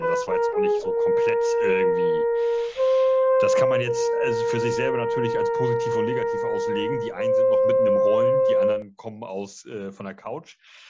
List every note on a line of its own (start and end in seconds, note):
0.00 0.27 B4
0.28 0.53 A#4
0.53 0.80 G#4
0.83 2.76 A#4
2.76 3.85 C5
3.85 7.16 A#4
7.16 8.81 C5